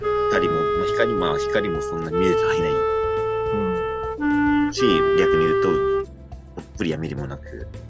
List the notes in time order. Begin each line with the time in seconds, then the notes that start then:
0.01 G#4
2.10 A4
4.18 D4
4.77 G4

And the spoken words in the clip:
光も、まあ光まあ光もそんな見えてはいないうん。し、逆に言うと、ぽっぷり闇でもなく、